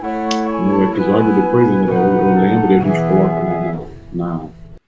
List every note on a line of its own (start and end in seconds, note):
0.00 0.95 A3
0.00 1.88 E4
0.00 0.96 C#5
0.00 0.48 F#5
0.51 0.71 G#5
0.71 0.94 A5
0.96 1.88 B3
0.96 2.35 B4
0.96 1.91 G#5
1.88 2.81 B2
1.88 2.84 D#4
1.88 2.82 F#5
2.35 2.81 A4
2.81 3.75 E3
2.81 3.78 B3
2.81 3.77 G#4
2.81 3.76 E5